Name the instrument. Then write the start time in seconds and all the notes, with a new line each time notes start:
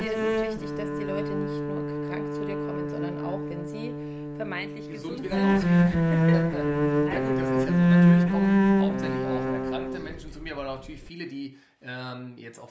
cello
0.00 A3
0.56 D3
5.31 G3
5.61 F3
5.91 E3
6.51 D3
7.13 C3
7.67 F3
8.29 G3
8.88 C3